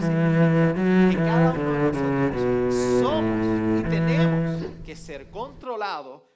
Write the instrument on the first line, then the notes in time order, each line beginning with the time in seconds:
cello
0.00 E3
0.75 F#3
1.16 E3
1.55 D3
1.93 C#3
2.32 B2
3.07 A2
3.85 E3